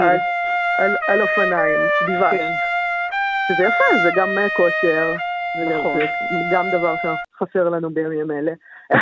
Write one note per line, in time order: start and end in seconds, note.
0.00 1.01 F5
1.01 1.53 D#5
1.56 2.06 D5
2.06 3.10 F5
3.11 3.63 G5
3.63 4.13 F5
4.13 5.16 D#5
5.18 7.25 F5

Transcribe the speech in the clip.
על, על, על אופניים, דיוושת. כן. שזה יפה, זה גם אה, כושר. נכון. זה גם דבר שחסר לנו בימים אלה.